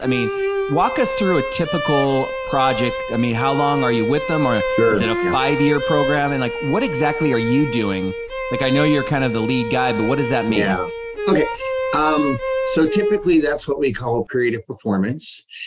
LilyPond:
\new Staff \with { instrumentName = "violin" } { \time 4/4 \tempo 4 = 145 g'2 c''2 | d''4 c''2. | ais'2 c''2 | f'4 ais'4 c''4 ais'4~ |
ais'1 | c''2 ais'2~ | ais'2. gis'8 ais'8 | c''4 cis''4 c''4 gis'4 | }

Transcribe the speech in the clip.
I mean walk us through a typical project. I mean how long are you with them? Or sure, is it a yeah. five year program? And like what exactly are you doing? Like i know you're kind of the lead guy but what does that mean? Yeah. Okay um, so typically that's what we call a period of performance